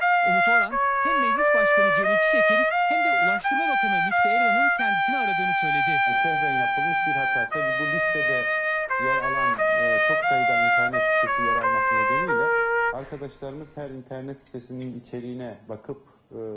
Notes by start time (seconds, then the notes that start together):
0.00 F5
0.70 C#5
1.37 D5
2.03 D#5
2.71 F5
3.43 G5
4.11 F5
4.78 G5
7.51 D#5
8.89 C5
9.20 C#5
9.57 D#5
10.22 F5
10.92 D#5
11.26 C#5
11.62 C5
12.28 A#4